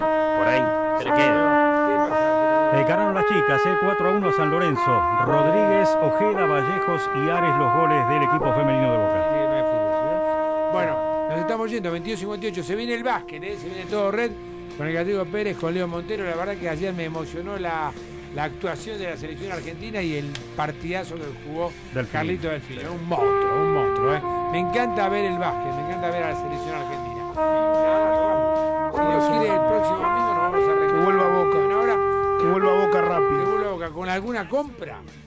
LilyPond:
\new Staff \with { instrumentName = "trombone" } { \time 4/4 \tempo 4 = 57 dis'4 d'4 dis'4 gis'4 | g'8 f'8 dis'4 g'4 f'4 | dis'2. f'4~ | f'1~ |
f'1~ | f'2 g'4 f'4~ | f'2 dis'4. d'8 | dis'8 f'8 g'2 gis'8 g'8 | }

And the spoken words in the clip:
Por ahí. Se ¿Querés que queda. vuelva? ¿Qué pasa? Eh, ganaron las chicas, eh, 4 a 1 a San Lorenzo. Rodríguez, Ojeda, Vallejos y Ares los goles del equipo femenino de Boca. Dice que no hay fútbol, ¿vio? Bueno, nos estamos yendo, 22-58, se viene el básquet, ¿eh? se viene todo red, con el Gatigo Pérez, con Leo Montero, la verdad que ayer me emocionó la, la actuación de la selección argentina y el partidazo que jugó Delfín. Carlito Delfín, ¿eh? un monstruo, un monstruo. ¿eh? Me encanta ver el básquet, me encanta ver a la selección argentina. Nada más, nos vamos. Si Dios quiere, el próximo domingo nos vamos a reencontrar Que vuelva a Boca. Ahora, Que vuelva a Boca que rápido. vuelva a Boca con alguna compra.